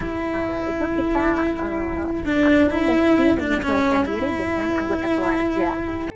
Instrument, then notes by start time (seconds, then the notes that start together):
cello
0.00 E4
2.25 D4
2.70 E4
3.39 D4
3.62 C#4
4.05 E4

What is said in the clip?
Uh, itu kita uh, aku mesti menyesuaikan diri dengan anggota keluarga